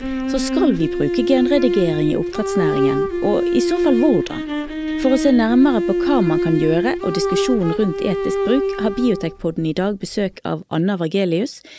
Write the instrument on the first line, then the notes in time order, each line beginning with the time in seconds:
viola
0.00 C4
0.79 F4
2.32 G4
3.10 F4
4.29 D#4
4.47 D4
4.69 D#4
5.48 F4
7.00 G4
7.62 G#4
7.79 G4